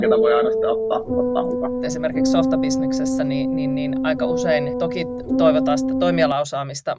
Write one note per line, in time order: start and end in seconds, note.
0.00 1.05 A3
1.07 2.12 B3
2.14 4.18 C4
4.18 5.23 B3
5.28 6.32 C4